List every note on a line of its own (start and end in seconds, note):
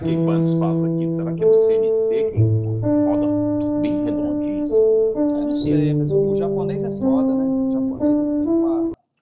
0.00 1.38 E3
1.38 2.32 A3
2.35 2.82 A2
2.82 4.69 D4
4.69 5.14 A3
5.14 5.61 D4
5.63 6.08 D3
6.08 7.00 G3
7.00 7.94 C4
7.99 8.45 D4
8.45 8.91 E4